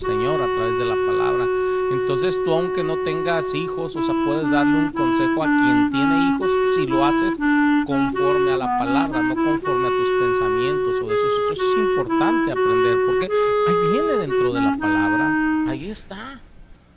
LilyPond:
\new Staff \with { instrumentName = "clarinet" } { \time 4/4 \tempo 4 = 122 fis'1~ | fis'1 | e'4 d'4 e'4 d'4 | cis'4 fis'4 e'4 d'4 |
cis'8 fis'4 b8 cis'8 dis'8 e'8 fis'8~ | fis'2~ fis'8 gis'4 fis'8~ | fis'8 e'4 fis'4. gis'4~ | gis'4 fis'8 cis'8 dis'2 | }